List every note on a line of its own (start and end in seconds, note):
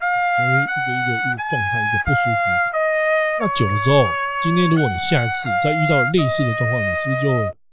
0.00 0.67 F5
0.67 1.35 F#5
1.37 2.05 G#5
2.05 2.72 F5
2.72 3.39 D#5
3.39 4.76 C#5
4.76 5.44 F#5
5.45 6.13 F5
6.17 7.53 D#5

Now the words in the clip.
就一个一个一个状态，一个不舒服感。那久了之后，今天如果你下一次再遇到类似的状况，你是不是就